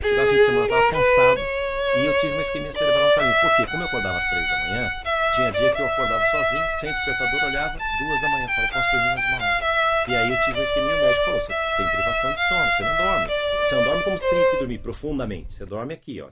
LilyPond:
\new Staff \with { instrumentName = "violin" } { \time 4/4 \tempo 4 = 131 gis'4. ais'8 b'4 cis''4~ | cis''2 d''4 e''4 | fis''2. e''4 | d''8 e''2~ e''8 fis''4~ |
fis''4 a''4. g''8 f''4 | g''8 f''8 e''4 f''8 e''8 d''4~ | d''4 e''2 f''4 | e''4 d''2 c''4 | }